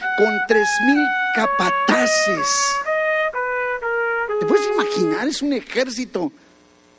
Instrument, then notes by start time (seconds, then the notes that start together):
trumpet
0.00 F#5
0.48 G#5
0.95 F#5
1.42 C#5
1.90 D#5
2.36 C#5
2.84 D#5
3.33 B4
3.82 A#4
4.28 G#4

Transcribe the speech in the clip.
con tres mil capataces. ¿Te puedes imaginar? Es un ejército.